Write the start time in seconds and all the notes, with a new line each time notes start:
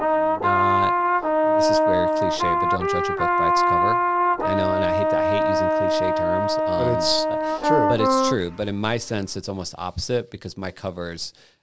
0.00 D#4
0.43 F4
1.23 D#4
2.39 F4
2.80 G4
3.18 F4
4.41 D#4
7.62 D4
7.97 C4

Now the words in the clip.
not. And this is very cliche, but don't judge a book by its cover. I know, and I hate that. I hate using cliche terms. Um, it's but, True. but it's true. But in my sense, it's almost opposite because my covers